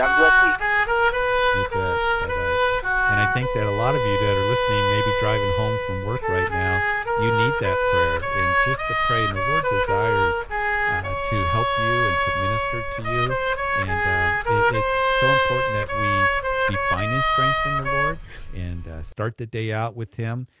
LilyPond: \new Staff \with { instrumentName = "oboe" } { \time 4/4 \tempo 4 = 106 fis'4 gis'8 ais'8 b'4 ais'4 | b'4 fis'4 b'2~ | b'2. a'8 gis'8~ | gis'8 ais'4 b'4 cis''4 dis''8~ |
dis''8 cis''8 b'8 ais'4 gis'4 cis''8~ | cis''2. dis''8 c''8 | cis''8 gis'4 ais'8 c''2 | cis''4 c''8 cis''8 dis''4. cis''8 | }